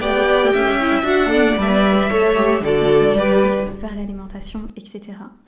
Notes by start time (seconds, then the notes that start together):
0.00 B3 G4 D5 G5
0.53 C#4 E5
0.80 E4
1.02 D4 F#4 F#5
1.27 A4 D5
1.57 G3 B4 E5
2.09 A3 A4 C#5
2.35 G4
2.61 D3 F#4 A4 D5
3.13 G3 G4 B4